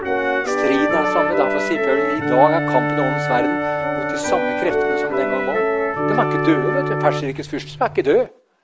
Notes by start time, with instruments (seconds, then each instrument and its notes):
0.00 tuba A#3, horn C#4, trumpet F#4 F#5
0.44 tuba B3, horn D4, trumpet G4 D5
0.89 tuba F#3, trumpet A4
1.31 tuba G3, trumpet B4 E5
1.74 tuba A3, horn C#4, trumpet A4
2.17 tuba D3, horn D4, trumpet F#5
3.38 tuba D4
3.79 tuba C#4
4.22 tuba B3, trumpet B4 G5
4.66 tuba A3, trumpet F#4 F#5
5.10 tuba G3, trumpet B4 E5
5.52 tuba A3, horn C#4, trumpet A4
5.95 tuba D3, horn F#4, trumpet D5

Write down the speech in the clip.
Striden er den samme. Derfor sier Paul i dag er kampen i åndens verden mot de samme kreftene som den gang var. De er ikke døde. vet du. Perserikets fyrster er ikke døde.